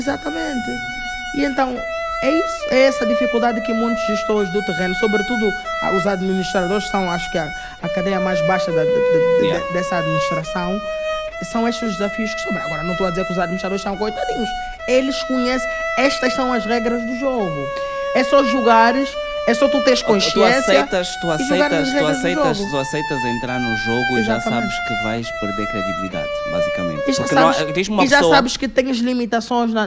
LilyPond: \new Staff \with { instrumentName = "violin" } { \time 4/4 \tempo 4 = 69 fis''2 e''4 d''4 | e''4 fis''4. e''8 fis''4~ | fis''4 d''4 b'4 cis''4 | dis''4 e''2. |
fis''4 e''2. | cis''2 d''4 e''4 | fis''2 a''4 g''4 | f''4 e''4 d''4 cis''4 | }